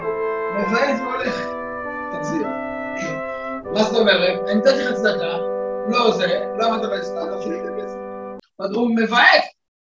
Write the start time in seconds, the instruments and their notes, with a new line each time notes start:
0.00 tuba A3, trombone E4, horn A4, trumpet C5
0.63 trombone F4
1.21 tuba B3, trombone E4, horn G4, trumpet D5
1.82 trombone D4
2.42 tuba C4, trumpet E5
3.02 trombone C4
3.62 tuba G3, trombone B3, trumpet D5